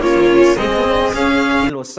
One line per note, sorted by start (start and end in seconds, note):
0.00 0.56 A#3
0.00 0.56 C#4
0.00 0.57 F4
0.00 0.56 C#5
0.56 1.13 G#3
0.56 1.13 C4
0.56 1.69 G#4
0.56 1.12 D#5
1.13 1.69 C#4
1.13 1.70 C#4
1.13 1.70 F5